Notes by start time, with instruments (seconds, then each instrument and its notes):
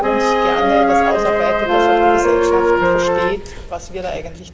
0.00 bassoon C4, clarinet G#4, oboe D#5, flute G#5
0.58 bassoon C#4, flute F5
0.87 oboe C#5
1.11 bassoon G#3, oboe C5, flute D#5
1.65 bassoon A3, clarinet F4, flute F5
2.22 bassoon A#3, flute C#5
2.49 oboe A#4
2.80 bassoon F3, flute C5
3.06 oboe A4